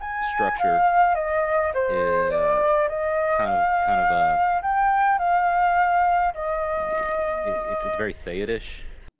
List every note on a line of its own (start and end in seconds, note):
0.00 0.58 G#5
0.58 1.14 F5
1.14 1.72 D#5
1.73 2.30 C5
2.30 2.88 D5
2.88 3.46 D#5
3.46 4.61 F5
4.61 5.18 G5
5.18 6.33 F5
6.34 8.07 D#5